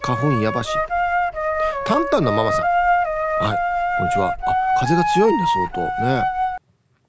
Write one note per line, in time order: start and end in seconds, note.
0.00 0.64 C#5
0.64 0.86 D#5
0.89 1.33 F5
1.33 1.72 D#5
1.72 2.15 C#5
2.20 2.62 D#5
2.62 3.04 F5
3.04 3.48 D#5
3.49 4.36 F5
4.40 4.84 F#5
4.84 5.24 G#5
5.24 5.68 A#5
5.71 6.58 F#5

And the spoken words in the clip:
花粉やばし。タンタンのママさん。はい。こんにちは。あ風が強いんだ相当。ね。